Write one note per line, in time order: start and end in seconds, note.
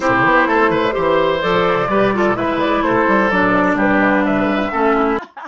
0.00 0.23 C4
0.00 0.91 E4
0.00 0.48 G4
0.00 1.41 C5
0.24 0.46 B3
0.46 0.93 A3
0.46 0.70 A4
0.70 0.94 B4
0.91 1.43 E3
0.91 1.38 G4
0.91 1.89 C5
1.41 1.88 F3
1.41 1.88 A4
1.41 2.35 D5
1.88 2.35 G3
1.88 2.14 G4
1.88 2.13 B4
2.14 2.34 F4
2.14 2.36 A4
2.34 2.82 G#3
2.34 3.29 E4
2.34 2.84 B4
2.34 2.59 E5
2.59 2.83 D5
2.82 3.05 A3
2.82 3.76 A4
2.82 3.30 C5
3.07 3.31 G3
3.30 3.75 F#3
3.30 4.72 D4
3.30 3.77 D5
3.75 4.70 G3
3.75 4.23 G4
3.75 4.25 B4
4.25 4.72 B4
4.25 5.19 E5
4.72 5.19 A3
4.72 5.19 C#4
4.72 4.95 A4
4.96 5.19 E4